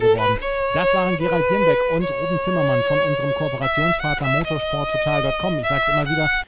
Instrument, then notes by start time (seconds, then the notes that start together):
violin
0.00 A4
0.17 B4
0.41 C#5
1.19 B4
2.00 C#5
3.61 E5
3.99 F#5
4.23 E5
4.44 D#5
5.63 E5
6.05 F#5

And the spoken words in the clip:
geworden. Das waren Gerald Dierenbeck und Ruben Zimmermann von unserem Kooperationspartner motorsporttotal.com. Ich sage es immer wieder,